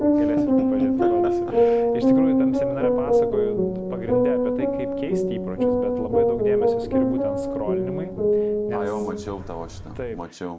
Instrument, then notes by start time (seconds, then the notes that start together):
tuba
0.00 D4
0.46 C4
0.99 F4
1.52 A#3
2.01 C4
2.52 C#4
2.80 B3
3.07 A#3
3.31 G#3
3.55 F#3
4.08 B3
4.58 C#4
5.09 F#3
5.58 B3
6.12 A#3
6.38 G#3
6.60 A#3
6.91 C4
7.16 C#4
7.65 F#3
8.17 G#3